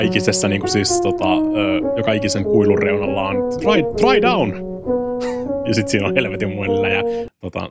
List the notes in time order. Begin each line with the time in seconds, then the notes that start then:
0.01 F#3
0.63 F#4
0.89 F4
1.19 D#4
1.82 C#4
2.43 G#3
3.05 C#4
3.30 B3
3.63 A#3
3.94 G#3
4.22 F#3
4.86 B3
5.45 C#4
6.04 F#3
6.66 A#3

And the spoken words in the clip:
ikisessä niin kuin siis, tota, joka ikisen kuilun reunalla on try, try down. ja sitten siinä on helvetin muilla ja tota,